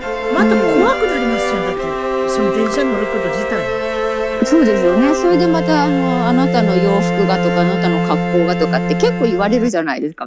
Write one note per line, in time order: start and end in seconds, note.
0.00 0.87 A3
0.00 0.90 A4
0.00 0.88 C5
0.00 1.76 F5
0.87 1.75 B3
0.87 3.50 G4
0.87 1.77 D5
1.77 2.65 C4
1.77 9.68 C5
1.77 5.30 E5
2.65 3.52 A#3
3.50 4.40 A3
3.50 4.38 A4
4.41 5.29 C4
4.41 4.85 A#4
4.85 5.30 G4
5.29 9.68 F3
5.29 9.68 A4
5.29 9.68 F5